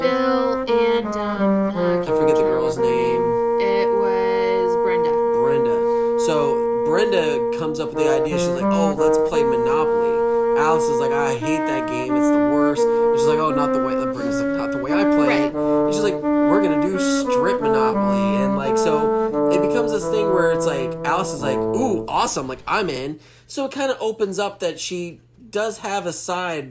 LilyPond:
\new Staff \with { instrumentName = "bassoon" } { \time 4/4 \tempo 4 = 87 c'4 ais8 gis8 g8 f8 dis4 | ais1~ | ais2.~ ais8 dis8 | f8 g8 dis8 ais2~ ais8~ |
ais8 dis'4 d'4 ais4 c'8~ | c'8 cis'4 d'4 d4 d'8~ | d'8 cis'8 b8 a8 g4 a4 | d4 e2 a,4 | }